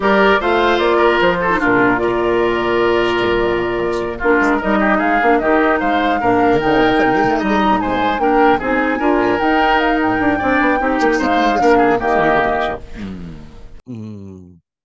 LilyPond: <<
  \new Staff \with { instrumentName = "flute" } { \time 4/4 \tempo 4 = 150 d''4 f''4 d''4 c''4 | ais'4 d''2.~ | d''2~ d''8 ais'4 dis''8~ | dis''8 f''4 dis''4 f''4.~ |
f''8 g''2 ais''4 gis''8~ | gis''8 g''4 gis''2 g''8~ | g''8 f''8 g''2. | f''2 dis''2 | }
  \new Staff \with { instrumentName = "oboe" } { \time 4/4 ais'4 c''4. ais'4 a'8 | f'4 ais'2.~ | ais'2~ ais'8 f'4 ais'8 | g'8 gis'4 g'4 c''4 ais'8~ |
ais'2~ ais'8 dis''4 c''8~ | c''8 ais'4 gis'4 ais'4.~ | ais'2 d''4 g'4 | c''4 ais'8 gis'8 g'2 | }
  \new Staff \with { instrumentName = "clarinet" } { \time 4/4 g'4 f'2~ f'8. dis'16 | d'4 f'2.~ | f'2~ f'8 d'4 dis'8~ | dis'4 d'8 dis'2 d'8~ |
d'8 dis'2.~ dis'8~ | dis'8 d'4 dis'4 f'4 dis'8~ | dis'2 d'4 dis'4~ | dis'4 d'4 ais2 | }
  \new Staff \with { instrumentName = "bassoon" } { \time 4/4 g4 a4 ais4 f4 | ais,1~ | ais,2~ ais,8 ais8 gis8 g8~ | g8 gis8 ais8 dis4 gis4 ais8~ |
ais8 dis2 g4 gis8~ | gis8 ais4 c'4 d'4 dis'8~ | dis'4. d'8 c'8 b8 c'8 ais8 | gis4 ais4 dis2 | }
>>